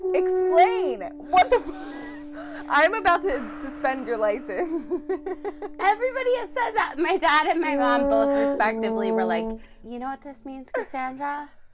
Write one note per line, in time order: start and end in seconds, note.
0.00 0.97 F#4
0.97 7.61 D4
7.61 8.59 C#4
8.61 9.59 A3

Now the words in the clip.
Explain. What the f- I'm about to suspend your license. Everybody has said that. My dad and my mom both respectively were like, you know what this means, Cassandra?